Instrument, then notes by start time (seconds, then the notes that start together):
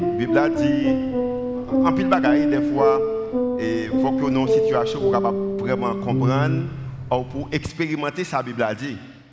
tuba
0.00 F4
0.27 E4
0.55 D4
0.84 C4
1.11 B3
1.70 C4
2.23 D4
2.77 A3
3.32 B3
3.91 C4
4.45 A3
4.99 G3
6.09 C3